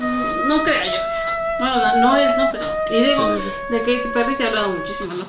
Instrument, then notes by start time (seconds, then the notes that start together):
flute
0.00 D#5
0.85 E5
1.70 F#5
2.10 E5
2.54 D#5
3.36 C#5